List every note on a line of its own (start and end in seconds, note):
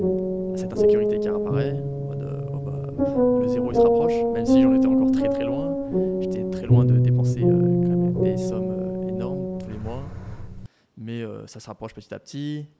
0.00 0.74 F#3
0.76 1.50 G#3
1.50 2.97 C#3
2.97 3.15 C#4
3.15 3.70 B3
3.74 4.46 A#3
4.46 5.18 C4
5.18 5.92 C#4
5.92 6.66 F#3
6.69 7.40 B2
7.40 8.14 F3
8.18 9.66 F#3